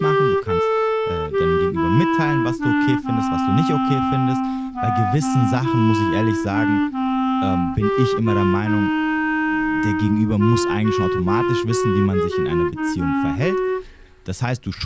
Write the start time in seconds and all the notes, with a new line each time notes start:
0.00 G4
0.45 A4
1.31 G4
1.72 E4
2.58 D4
3.02 C4
4.73 B3
5.18 C4
5.61 E4
6.49 D4
6.90 C4
7.78 G4
8.22 F4
8.61 D#4
10.37 F4
10.81 F#4
11.23 F4
11.65 F#4
12.09 G#4
12.29 F#4
12.48 F4
12.73 D#4
12.94 C#4
13.37 F#4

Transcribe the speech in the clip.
machen, du kannst äh, deinem Gegenüber mitteilen, was du okay findest, was du nicht okay findest. Bei gewissen Sachen, muss ich ehrlich sagen, ähm, bin ich immer der Meinung, der Gegenüber muss eigentlich schon automatisch wissen, wie man sich in einer Beziehung verhält. Das heißt, du,